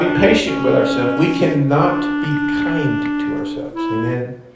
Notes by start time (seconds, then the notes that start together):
0.00 D4
0.43 C#4
1.77 D4
3.72 E4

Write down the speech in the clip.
be patient with ourselves. We cannot be kind to ourselves. Amen.